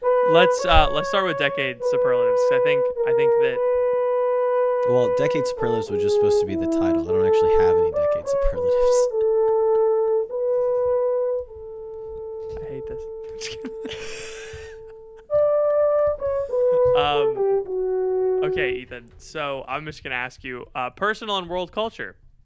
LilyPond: \new Staff \with { instrumentName = "horn" } { \time 4/4 \tempo 4 = 102 b'4 cis''2 b'4~ | b'4 ais'4 b'2~ | b'4. a'8 gis'4 e'4 | a'4. d''8 cis''8 b'4 a'8~ |
a'4. b'2 a'8~ | a'1~ | a'2 d''4. cis''8 | b'4 a'8 g'8 fis'2 | }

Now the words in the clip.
Let's uh, let's start with decade superlatives 'cause I think I think that Well, decade superlatives was just supposed to be the title. I don't actually have any decade superlatives. I hate this. um, okay, Ethan. So I'm just gonna ask you, uh, personal and world culture.